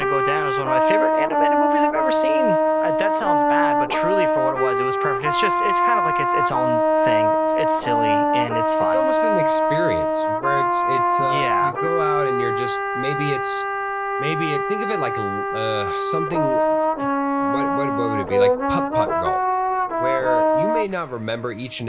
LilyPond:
\new Staff \with { instrumentName = "trombone" } { \time 4/4 \tempo 4 = 92 g'4 dis'4 d'4 dis'4~ | dis'4 d'4 dis'4 g'4 | f'2 dis'2 | d'4 dis'2. |
f'2 g'2~ | g'1~ | g'4 dis'4 cis'2 | b8 cis'8 dis'16 e'16 fis'4 e'8 dis'4 | }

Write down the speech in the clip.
to go down as one of my favorite animated movies I've ever seen. Uh, that sounds bad, but truly for what it was, it was perfect. It's just, it's kind of like its its own thing. It's, it's silly and it's fun. It's almost an experience where it's it's uh, Yeah. You go out and you're just maybe it's maybe it, think of it like uh, something. What what what would it be like putt putt golf, where you may not remember each and